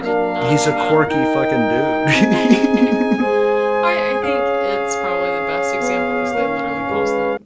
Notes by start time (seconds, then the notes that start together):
0.00 A#3 D4 A#4 F5
1.06 D#4 G5
2.12 C4 G#4 G#5
3.18 G#3 G#4 C5
4.22 C#4 C#5 F5
5.80 B3
6.32 A#3 C#4
6.87 G#3 B4